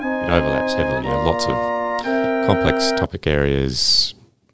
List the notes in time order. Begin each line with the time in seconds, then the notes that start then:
0.00 C4 D#4 C5 G#5
1.02 A#3 F4 D5 A#5
2.03 C4 A#4 E5 G5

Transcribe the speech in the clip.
it overlaps heavily. You know, lots of complex topic areas,